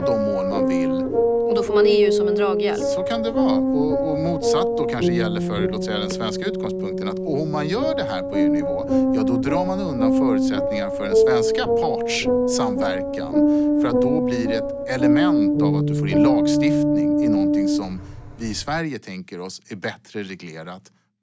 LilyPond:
\new Staff \with { instrumentName = "tuba" } { \time 4/4 \tempo 4 = 108 cis'4 c'4 ais4 gis4~ | gis4 cis'4 c'4 cis'4 | ais4 f4 fis2~ | fis2 cis'4 d'8 cis'8 |
c'4 cis'4 c'4 cis'4 | a4 ais4 b4 cis'4 | d'4 b4 cis'4 d'4 | d4 d'2. | }